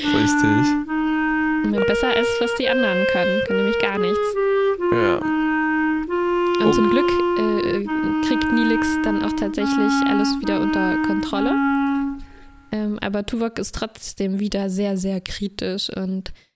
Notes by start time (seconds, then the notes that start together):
0.00 D4
0.85 D#4
1.73 A#4
2.62 C5
3.47 A#4
3.93 G#4
4.33 G4
4.77 F4
5.18 D#4
6.07 F4
7.85 D#4
9.55 C#4
10.40 D#4
11.29 C#4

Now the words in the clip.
richtig. Besser als was die anderen können, können nämlich gar nichts. Ja, Und Okay. zum Glück äh, kriegt Nilix dann auch tatsächlich alles wieder unter Kontrolle. Ähm, aber Tuvok ist trotzdem wieder sehr, sehr kritisch und,